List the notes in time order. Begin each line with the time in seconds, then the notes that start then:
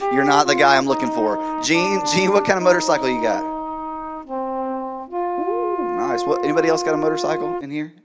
0.00 G4
0.42 F4
0.83 D#4
1.69 D4
2.55 D#4
4.24 C4
5.07 F4